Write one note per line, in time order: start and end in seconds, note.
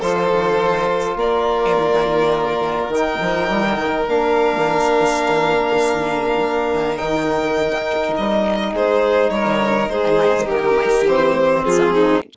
0.00 1.16 F3
0.00 2.92 F4
0.00 1.17 A4
0.00 1.18 C5
1.16 2.88 A#3
1.16 8.72 A#4
1.16 2.93 D5
2.88 3.17 D#3
2.88 4.07 D#4
2.88 4.09 G5
3.21 3.50 F3
3.50 3.77 G3
3.77 4.06 D#3
4.07 6.99 A#3
4.07 6.97 D4
4.07 6.97 F5
6.97 8.17 D#3
6.97 11.04 D#4
6.97 8.13 G5
8.16 8.72 G3
8.16 8.75 D#5
8.72 9.29 G#3
8.72 9.30 G#4
8.72 9.30 C5
9.29 9.88 G3
9.29 9.91 A#4
9.29 9.88 C#5
9.88 10.46 G#3
9.88 10.45 G#4
9.88 10.47 C5
10.45 11.05 D#3
10.45 11.61 G4
10.45 11.06 A#4
11.05 11.64 E3
11.05 12.22 C4
11.05 11.64 C5
11.64 12.22 F3
11.64 11.94 F4
11.64 12.22 G#4
11.94 12.22 D#4